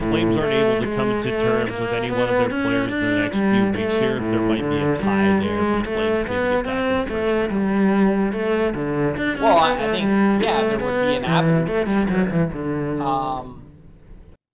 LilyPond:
\new Staff \with { instrumentName = "cello" } { \time 4/4 \tempo 4 = 144 a,4 a4 gis4 a4 | ais4 b4 cis'4 d'4 | g4 a4 a,4 d4 | g4 gis4 a4 b4 |
c'4 a4 g2 | a4 d4 d'8 cis'8 b8 a8 | g4 a4 b4 e4 | a8 g8 fis8 e8 d2 | }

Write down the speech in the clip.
Flames aren't able to come to terms with any one of their players in the next few weeks here, if there might be a tie there for the Flames to maybe get back in the first round. Well, I think yeah, there would be an avenue for sure. Um,